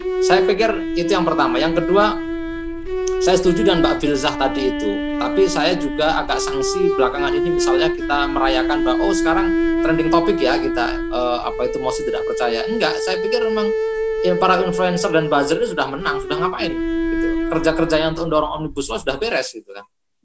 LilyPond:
\new Staff \with { instrumentName = "viola" } { \time 4/4 \tempo 4 = 105 fis'4 e'2.~ | e'4 fis'4 e'4 d'4~ | d'2. g'4~ | g'8 f'4. e'2~ |
e'1 | a'1~ | a'1 | g'8 fis'8 e'2. | }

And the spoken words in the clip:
Saya pikir itu yang pertama. Yang kedua, saya setuju dengan Mbak Filzah tadi itu. Tapi saya juga agak sanksi belakangan ini misalnya kita merayakan bahwa oh sekarang trending topik ya kita eh, apa itu mosi tidak percaya. Enggak, saya pikir memang para influencer dan buzzer ini sudah menang, sudah ngapain gitu. Kerja-kerja yang untuk mendorong omnibus law sudah beres gitu kan.